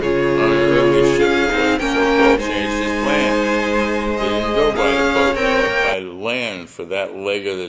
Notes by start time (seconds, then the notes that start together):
0.00 C#3 F4 G#4 C#5
1.19 C#4 F5
1.48 C4 D#4
1.78 A#3 C#4 A#4 G5
2.37 G#3 D#4 C5 G#5
4.16 G#4 D#5
4.75 C#4 C#5 F5
5.35 C4 A#4 G5
5.66 A#3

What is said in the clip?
on an early ship voyage, so Paul changed his plan. He didn't go by the boat, he went by land for that leg of the